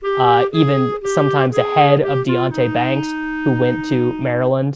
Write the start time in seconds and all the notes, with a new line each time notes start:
0.01 G4
0.50 G#4
1.01 G4
1.50 G#4
2.00 G4
2.26 F4
2.50 D#4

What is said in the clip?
uh, even sometimes ahead of Deonte Banks, who went to Maryland.